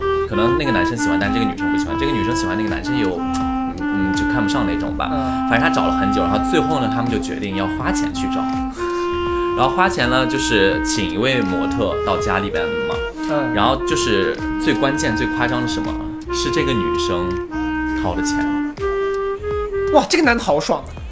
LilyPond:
\new Staff \with { instrumentName = "clarinet" } { \time 4/4 \tempo 4 = 96 g'8 f'8 e'8 d'8 c'8 d'8 e'4~ | e'8 d'8 c'4 d'2 | c'1 | dis'8 d'8 c'4 f'2 |
dis'2 cis'4 gis'4 | ais'4 dis'4 f'4 dis'4~ | dis'2 f'2 | dis'4 d'4 g'4 gis'8 g'8 | }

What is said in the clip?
可能那个男生喜欢，但这个女生不喜欢，这个女生喜欢那个男生有，嗯嗯就看不上那种吧。嗯反正他找了很久，然后最后呢，他们就决定要花钱去找，然后花钱呢就是请一位模特到家里边嘛，嗯，然后就是最关键最夸张的是什么？是这个女生掏的钱。哇，这个男的好爽啊，